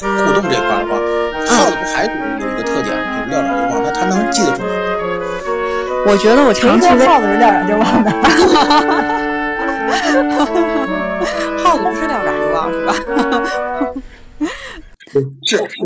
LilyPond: <<
  \new Staff \with { instrumentName = "flute" } { \time 4/4 \tempo 4 = 138 d''4 f''4 d''4 g''4~ | g''4. dis''2 f''8~ | f''8 fis''4 f''4 dis''4 cis''8~ | cis''4. dis''2 e''8~ |
e''8 fis''4 a''4 g''8 fis''4~ | fis''2 g''4 fis''4 | e''4 d''2 cis''4 | d''4 b'4 cis''4 d''8 e''8 | }
  \new Staff \with { instrumentName = "oboe" } { \time 4/4 ais'4 c''4 ais'2~ | ais'4. gis'2~ gis'8~ | gis'8 ais'4 gis'8 ais'8 c''4 cis''8 | b'8 cis''4 b'2 a'8~ |
a'2 b'8 cis''4 a'8~ | a'1 | cis''2 b'4 a'4~ | a'4 b'4 fis'2 | }
  \new Staff \with { instrumentName = "clarinet" } { \time 4/4 g'4 f'2 dis'4~ | dis'2 cis'8 dis'8 c'8 cis'8~ | cis'4 dis'8 f'8 fis'8 gis'4.~ | gis'8 fis'2. e'8~ |
e'8 d'2 e'4 d'8~ | d'2 e'8 cis'8 d'4 | e'4 a4 e'2 | fis'4 e'4 cis'4 b4 | }
  \new Staff \with { instrumentName = "bassoon" } { \time 4/4 g4 a4 ais4 dis4 | dis'4 cis'8 c'8 ais8 c'8 gis8 cis'8 | b8 ais4 cis'4 fis4 f8~ | f8 ais4 b2 cis'8~ |
cis'8 d'4 fis8 g8 a4 d8~ | d2 cis'8 a8 d'4 | a4 fis4 gis4 a4 | d4 gis4 ais4 b4 | }
>>